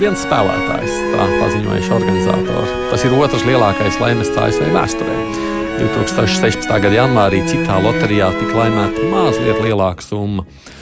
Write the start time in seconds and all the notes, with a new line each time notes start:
0.00 A#3 C#4 C#5 F#5
0.77 G#3 F4 B4 G#5
1.63 F#3 F#4 A#4 A#5
2.44 B3 D#5 G#5
3.25 C#4 E4 C#5
3.66 D#4
4.04 E4 G#4
4.45 B3
4.86 A3 C#5
5.26 G#3
5.67 A3 F#5
6.09 F#3
6.48 B3 D#4 B4
7.28 E3 E4 G#5
7.70 D#4 F#5
8.11 G#3 E4 E5
8.92 A3 A4 C#5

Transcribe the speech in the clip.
viens spēlētājs, tā paziņojuši organizatori. Tas ir otrs lielākais laimests ASV vēsturē. 2016. gada janvārī citā loterijā tika laimēta mazliet lielāka summa.